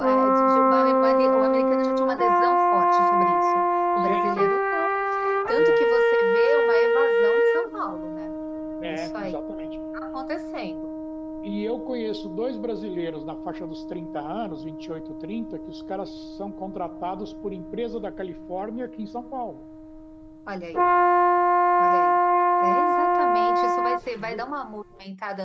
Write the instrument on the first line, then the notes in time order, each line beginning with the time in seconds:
trombone
0.00 C4
2.18 F4
4.36 G4
5.47 A#4
7.64 D#4
20.75 F4